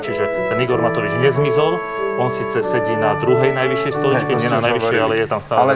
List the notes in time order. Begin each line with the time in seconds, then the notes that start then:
0.00 G#3 E4 B4 E5
0.35 F#3
0.67 E3 A4 D5
1.02 G#4
1.33 A3 A4 C#5
1.97 G3
2.60 F#3 D4 D5
2.95 D3
3.26 A3 E5
3.58 C#4
3.90 D3 F#4 D5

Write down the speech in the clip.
Čiže ten Igor Matovič nezmizol, on síce sedí na druhej najvyššej stoličke, nie na najvyššej, ale je tam stále Ale